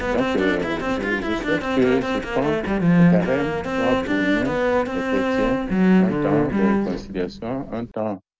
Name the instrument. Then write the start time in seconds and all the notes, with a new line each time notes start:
cello
0.00 B3
0.18 C4
0.38 D4
0.63 E4
0.80 C4
1.03 F4
1.22 E4
1.43 D4
1.61 C4
1.83 A#3
2.02 C4
2.23 A#3
2.42 A3
2.66 G3
2.80 F3
3.25 A#3
3.64 C4
4.06 D4
4.45 B3
4.86 C4
5.70 F#3
6.09 D3
6.51 G3